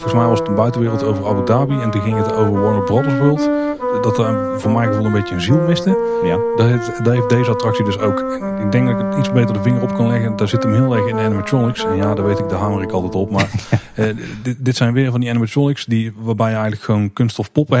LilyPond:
\new Staff \with { instrumentName = "bassoon" } { \time 4/4 \tempo 4 = 143 e2 cis4 b,4 | gis4 a4 b4 cis'4 | d'4 b4 c'4 c8 c'8 | f'4 f4 ais2 |
f'4 b2 c'4 | g1~ | g4 c'4 b8 a8 gis4 | a8 d8 e4 a,2 | }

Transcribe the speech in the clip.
Volgens mij was het een buitenwereld over Abu Dhabi. En toen ging het over Warner Brothers World. Dat daar voor mijn gevoel een beetje een ziel miste. Ja. Daar heeft, daar heeft deze attractie dus ook. Ik denk dat ik het iets beter de vinger op kan leggen. Daar zit hem heel erg in de animatronics. En ja, daar weet ik, daar hamer ik altijd op. Maar eh, dit, dit zijn weer van die animatronics die, waarbij je eigenlijk gewoon kunststof poppen